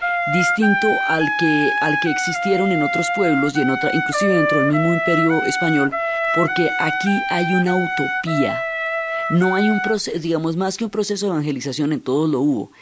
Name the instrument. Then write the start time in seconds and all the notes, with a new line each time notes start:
trumpet
0.00 F5
0.60 G5
1.19 G#5
2.06 F#5
2.34 F5
3.54 F#5
4.12 D5
4.72 E5
5.29 F#5
5.91 E5
6.47 F#5
7.06 G5
7.66 F#5
8.26 E5
9.39 F#5